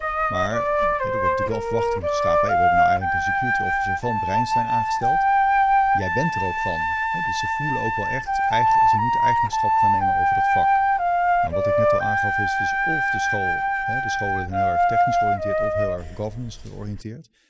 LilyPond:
\new Staff \with { instrumentName = "flute" } { \time 4/4 \tempo 4 = 120 dis''4 d''4 c''4 ais'4 | d''4 f''4 g''2 | a''2 g''2 | a''1~ |
a''8 g''8 a''4 ais''4 a''4 | g''2 f''4 d''4 | g''1~ | g''4 f''4.~ f''16 dis''4~ dis''16 | }